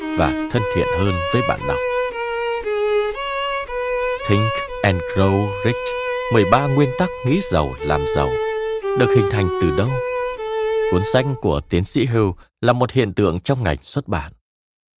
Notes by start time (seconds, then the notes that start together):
0.00 D#4
0.55 B4
1.05 C#5
1.59 B4
2.11 A#4
2.63 G#4
3.14 C#5
3.67 B4
4.18 C#5
4.67 B4
7.78 A4
8.81 G4
9.33 F#4
9.87 B4
10.37 A4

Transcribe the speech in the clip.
và thân thiện hơn với bạn đọc. Think and Grow Rich 13 nguyên tắc nghĩ giàu làm giàu được hình thành từ đâu? Cuốn sách của tiến sĩ Hill là một hiện tượng trong ngành xuất bản.